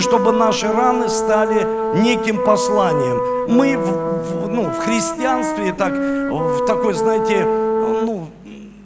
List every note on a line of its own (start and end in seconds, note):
0.00 0.58 B3
0.59 2.32 A3
2.33 3.47 B3
3.47 4.61 E3
4.61 5.17 E4
5.17 5.74 D#4
5.77 6.35 C#4
6.35 6.93 B3
6.93 8.08 A3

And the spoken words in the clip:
чтобы наши раны стали неким посланием. Мы в, ну, в христианстве так, в такой, знаете, ну,